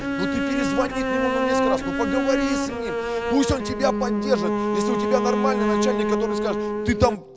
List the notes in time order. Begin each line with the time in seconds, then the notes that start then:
0.00 C#4
0.90 C4
1.80 C#4
2.69 A#3
3.58 G#3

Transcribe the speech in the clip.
Ну ты перезвони к нему ну несколько раз, ну поговори с ним. Пусть он тебя поддержит. Если у тебя нормальный начальник, который скажет, ты там